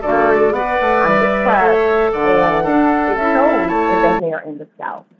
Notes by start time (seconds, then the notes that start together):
0.00 D3 F#4 A4 D5
0.51 B3 B4 D5 F#5
0.81 A3
1.05 G3 E5
1.58 A3 A4 C#5
2.12 D3 D5 F#5
2.63 D4 A4
3.16 C#4 E4 E5
3.68 A3 C#5 A5